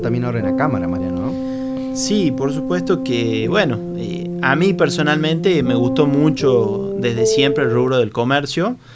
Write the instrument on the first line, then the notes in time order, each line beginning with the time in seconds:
tuba
0.00 F3
0.40 C4
3.42 F3
5.64 C4
6.39 G3
7.15 A3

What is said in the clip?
también ahora en la cámara, Mariano, ¿no? Sí, por supuesto que, bueno, eh, a mí personalmente me gustó mucho desde siempre el rubro del comercio